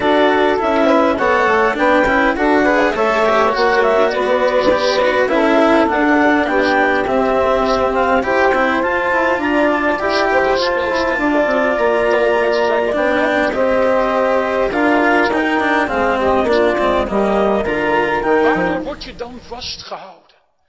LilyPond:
<<
  \new Staff \with { instrumentName = "clarinet" } { \time 4/4 \tempo 4 = 102 d''4 e''4 fis''4 g''4 | fis''4 e''4 fis''8 e''8 d''4~ | d''4 e''4 fis''4 g''4 | e''4. f''8 g''4 a''4 |
ais''8 a''8 g''4 a''2 | ais''2 g''4 dis''4~ | dis''4 f''4 g''4 f''8 dis''8 | d''4 dis''4 ais''4 g''4 | }
  \new Staff \with { instrumentName = "saxophone" } { \time 4/4 a'4. b'8 cis''4 b'4 | a'8 b'8 cis''2 b'4~ | b'4 a'2 g'4~ | g'2 c''2 |
d''4. c''4. d''4~ | d''2. c''4~ | c''4 ais'2 gis'8 g'8 | f'4 g'4 ais'2 | }
  \new Staff \with { instrumentName = "cello" } { \time 4/4 fis'4 e'4 a'4 d'8 e'8 | fis'8 gis'8 a'8 g'8 fis'2 | g'8 fis'8 e'4 d'2 | c'2 g'8 e'8 f'4~ |
f'4 g'4 f'2~ | f'2 d'4 g'4~ | g'4 f'4 dis'8 d'8 c'4 | d'8 c'8 ais4 f'4 dis'4 | }
  \new Staff \with { instrumentName = "bassoon" } { \time 4/4 d'4 cis'4 b8 a8 b8 cis'8 | d'4 a4 ais4 b4~ | b4 cis'4 d'4 b4 | c'2 e'8 c'8 f'8 e'8 |
d'4 e'4 f'8 e'8 d'8 c'8 | ais2 b4 c'4~ | c'4 d'4 dis'4 gis4 | ais8 gis8 g4 d4 dis8 f8 | }
>>